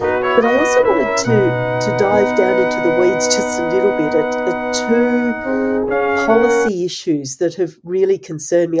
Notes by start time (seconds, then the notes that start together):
0.00 B3 D#4 F#4 B4
0.22 E4 C#5
0.41 F#4 B4 D#5
0.83 C#4 E4 E5
1.04 A#4
1.24 B2 D#4 B4 F#5
2.09 B3
5.43 C4 G#4
5.87 C#4 F5
6.27 A#3 A#4 F#5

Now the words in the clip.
But I also wanted to to dive down into the weeds just a little bit at, at two policy issues that have really concerned me.